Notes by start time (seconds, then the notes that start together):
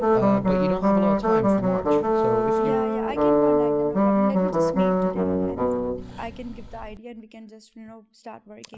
0.00 A3
0.20 G3
0.44 F#3
0.80 G3
1.22 A3
1.42 G3
1.61 F#3
1.83 D3
2.01 A3
3.14 D3
3.93 G3
4.33 F#3
4.51 E3
4.75 F#3
5.14 F#2
5.56 B2